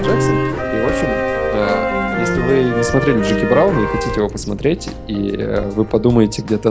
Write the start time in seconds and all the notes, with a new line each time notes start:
0.00 C3 D#4 G4 C5
0.56 C4 G4 C5 D#5
0.82 C#4
1.11 C4
1.32 A#3
1.60 A3 C4 F5
1.87 G3
2.11 F3 F4 A#4
2.37 A4 D#5
2.65 A#3 A#4 D5
3.16 G3 D#4 D#5
3.42 F4
3.71 D#3 G4 C5